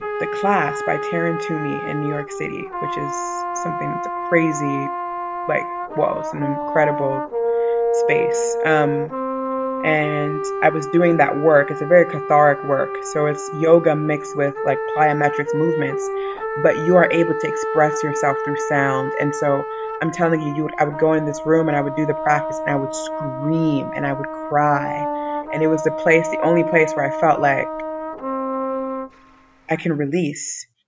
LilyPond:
\new Staff \with { instrumentName = "trombone" } { \time 4/4 \tempo 4 = 66 gis'2~ gis'8 g'8 f'4~ | f'2~ f'8 dis'8 d'4 | ais2 c'4 g'4~ | g'1 |
a'4 ais'8 g'8 a'2~ | a'2 f'4 dis'4~ | dis'2. d'4 | dis'2. c'4 | }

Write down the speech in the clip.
The Class by Taryn Toomey in New York City, which is something that's a crazy, like, well, it's an incredible space. Um, and I was doing that work. It's a very cathartic work. So it's yoga mixed with like plyometrics movements, but you are able to express yourself through sound. And so I'm telling you, you would, I would go in this room and I would do the practice and I would scream and I would cry. And it was the place, the only place where I felt like I can release.